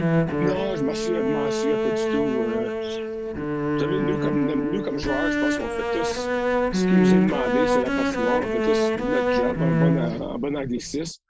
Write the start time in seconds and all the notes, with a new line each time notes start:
0.00 E3
0.30 D3
0.55 A3
3.34 D3
5.06 D4
5.60 A#3
6.15 B3
6.72 F#3
7.30 B3
7.86 C#4
8.14 B3
8.43 A3
8.98 B3
9.55 E3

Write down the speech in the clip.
Non, je m'en souviens, pas du tout. Euh, vous savez, nous comme nous comme joueurs, je pense qu'on fait tous ce qui nous est demandé sur la patinoire. On fait tous notre job en bon en bon anglicisme.